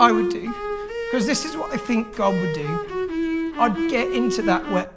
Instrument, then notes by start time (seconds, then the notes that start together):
viola
0.00 F4
0.45 G#4
0.88 A#4
1.31 G#4
2.21 A#4
2.64 G#4
2.89 F#4
3.08 E4
3.54 D4
3.74 E4
3.97 F#4
4.40 E4
4.64 D4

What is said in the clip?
I would do, because this is what I think God would do. I'd get into that wet